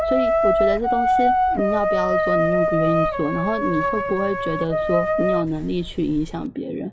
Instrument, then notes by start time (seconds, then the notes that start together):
flute
0.00 E5
0.81 F#5
1.56 D#5
3.11 C#5
4.68 D#5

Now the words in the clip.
所以我觉得这都是你要不要做，你愿不愿意做，然后你会不会觉得说你有能力去影响别人？